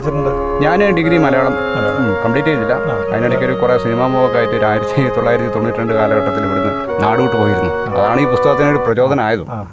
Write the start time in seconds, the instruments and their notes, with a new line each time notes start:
0.00 bassoon C#3, trombone F4, horn G#4, oboe C#5
1.01 bassoon C#4, trombone G#4, horn C#5, oboe F5
1.54 bassoon C4
2.03 bassoon A#3, trombone A#4
2.54 bassoon G#3
3.06 bassoon F#3, oboe D#5
4.06 bassoon G#3, trombone G#4, horn C5
5.85 bassoon C#4, horn C#5, oboe E5
6.86 bassoon A#3, trombone F#4, oboe F#5
7.89 bassoon B3, horn B4, oboe D5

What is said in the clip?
ഞാൻ ഡിഗ്രി മലയാളം. കംപ്ലീറ്റ് ചെയ്തില്ല. അതിനിടയ്ക്ക് ഒരു കുറെ സിനിമ ഒക്കെ ആയിട്ട് ആയിരത്തി തൊള്ളായിരത്തി തൊണ്ണൂറ്റി രണ്ട് കാലഘട്ടത്തിൽ ഇവിടുന്ന് നാടുവിട്ട് പോയിരുന്നു. അതാണ് ഈ പുസ്തകത്തിന് ഒരു പ്രചോദനമായതും